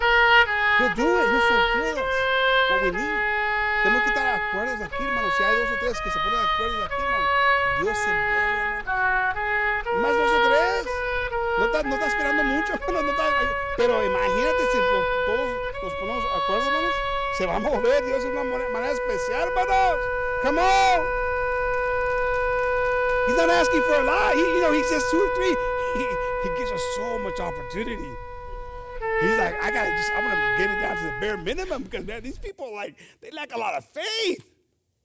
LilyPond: \new Staff \with { instrumentName = "oboe" } { \time 4/4 \tempo 4 = 61 ais'8 gis'8 ais'4 c''4 gis'4~ | gis'4 cis''4 dis''4 cis''4 | gis'4 fis'8 gis'8 ais'4 b'8 ais'8 | gis'4 cis''4 b'2 |
cis''2 b'2~ | b'1~ | b'1~ | b'4. a'8 gis'2 | }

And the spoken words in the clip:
He'll do it. He'll fulfill us what we need. Tenemos que estar de acuerdos aquí, hermanos. Si hay dos o tres que se ponen de acuerdo aquí, hermanos, Dios se mueve, hermanos. Y más dos o tres. No está, no está esperando mucho, hermanos. No está, pero imagínate si los- todos nos ponemos de acuerdo, hermanos. Se va a mover Dios de una manera especial, hermanos. Come on. He's not asking for a lot. He, you know, he says two or three. He, he gives us so much opportunity. He's like, I gotta just, I'm gonna get it down to the bare minimum because man, these people like they lack a lot of faith.